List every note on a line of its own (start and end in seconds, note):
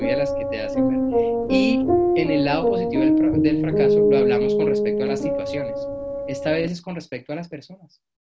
0.00 0.74 C#4
0.74 1.11 C4
1.11 1.48 A#3
1.48 1.86 C4
1.88 2.24 F4
2.24 2.61 C#4
2.61 2.94 A#3
2.94 3.31 D#4
3.32 3.69 D#3
3.71 5.20 G#3
5.20 6.68 C#4